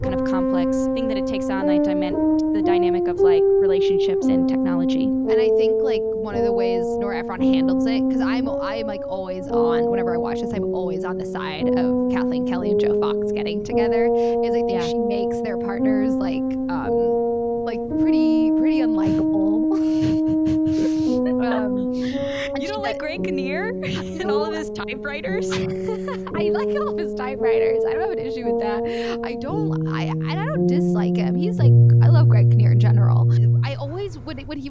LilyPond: \new Staff \with { instrumentName = "tuba" } { \time 4/4 \tempo 4 = 57 c'4. d'8 dis'8 f'8 g'4 | c'4 a4 ais4 c'4 | cis'4 ais4 fis4 b4 | gis4 ais2 c'4 |
ais4 dis'2. | b4 cis'4 fis4 gis4 | fis4 gis4 a4 ais4 | dis4 f4 ais,2 | }